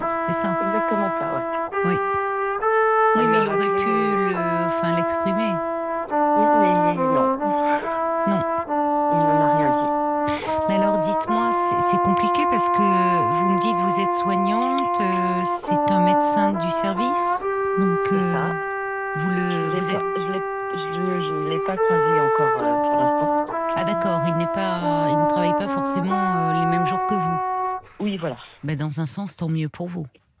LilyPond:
\new Staff \with { instrumentName = "trombone" } { \time 4/4 \tempo 4 = 69 e'2 g'4 a'4 | g'4 e'2 d'4 | c'8 d'8 e'4 d'2 | dis'4 f'2.~ |
f'2 d'4 e'8 f'8 | g'1~ | g'4 a'4 d'4 e'4~ | e'8 d'4 cis'8 fis'2 | }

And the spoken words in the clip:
C'est ça. exactement ça, ouais. Oui. Ça Oui, mais il aurait pu euh, le, enfin, l'exprimer. Oui, mais non. Non. Il n'en a rien dit. Mais alors, dites-moi, c'est compliqué parce que vous me dites vous êtes soignante, euh, c'est un médecin du service, donc euh, ça. vous le, vous pas- je ne l'ai pas croisé encore euh, pour l'instant. Ah d'accord, il n'est pas, il ne travaille pas forcément euh, les mêmes jours que vous. Oui, voilà. Ben, dans un sens, tant mieux pour vous.